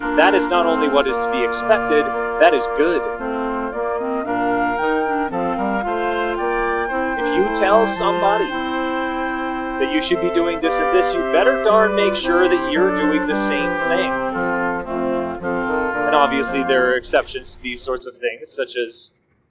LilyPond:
<<
  \new Staff \with { instrumentName = "flute" } { \time 4/4 \tempo 4 = 113 ais'4 c''4 d''2~ | d''2 c''4 d''8 dis''8 | f''4 g''4 f''2 | g''2. a''4 |
g''2. e''4 | f''4 e''4 d''4 c''4 | d''8 c''8 b'4 c''4 a'4 | f'4 a'4 ais'4 c''4 | }
  \new Staff \with { instrumentName = "oboe" } { \time 4/4 f'1~ | f'1 | ais'2 a'8 ais'8 c''4 | d''4 c''2.~ |
c''1 | d''4 c''4 b'4 g'4 | a'4 g'2 f'4 | c'4 f'2. | }
  \new Staff \with { instrumentName = "clarinet" } { \time 4/4 d'4 c'4 ais2~ | ais2 c'4 ais8 c'8 | d'4 dis'8 d'8 c'4 f'4~ | f'4 e'8 d'8 e'4 f'4 |
e'2. a'4 | g'2~ g'8 f'8 e'4 | d'2 c'2 | a4 c'4 ais2 | }
  \new Staff \with { instrumentName = "bassoon" } { \time 4/4 ais4 a4 ais4 ais,4 | ais2 a4 ais4 | ais,4 dis4 f8 g8 a4 | ais4 c'8 ais8 a8 g8 f4 |
c'1 | b4 c'4 g4 c4 | fis4 g8 f8 e8 c8 f4 | f,4 f8 dis8 d8 ais,8 f,4 | }
>>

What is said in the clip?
that is not only what is to be expected, that is good. If you tell somebody that you should be doing this and this, you better darn make sure that you're doing the same thing. And obviously, there are exceptions to these sorts of things, such as,